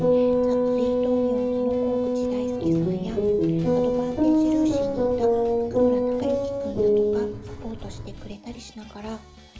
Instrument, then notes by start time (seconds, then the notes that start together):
tuba
0.00 B3
2.61 E3
2.83 F#3
3.15 G#3
3.38 E3
3.64 B3
4.17 D#4
4.70 C#4
4.97 B3
5.19 A#3
5.73 B3
6.21 C#4
6.76 G#3